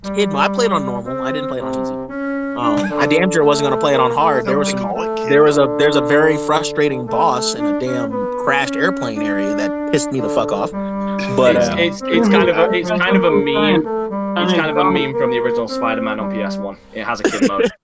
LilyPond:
\new Staff \with { instrumentName = "bassoon" } { \time 4/4 \tempo 4 = 115 g2 c'4 c4 | cis'4 d'8 d4 a4 ais8 | a8 g4 a4 d4.~ | d4. a4 d'8 cis'8 b8~ |
b8 cis'4 d'2 d8~ | d8 g2~ g8 c'8 ais8 | a8 f8 ais4. a8 g4 | a4 ais4 c'4 g4 | }